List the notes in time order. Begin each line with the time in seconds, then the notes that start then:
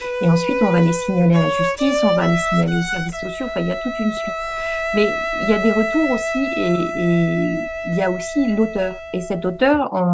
0.00 B4
1.33 C#5
1.78 D5
2.21 E5
2.67 F#5
3.11 E5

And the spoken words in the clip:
et ensuite on va les signaler à la justice, on va les signaler aux services sociaux, enfin il y a toute une suite. Mais il y a des retours aussi et, il y a aussi l'auteur. Et cet auteur,